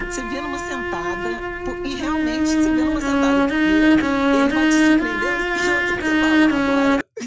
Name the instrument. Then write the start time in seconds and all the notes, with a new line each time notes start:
cello
0.00 F4
2.00 D#4
3.00 C#4
3.49 D#4
4.01 C#4
4.50 D#4
4.98 F4
6.00 D#4
6.50 C#4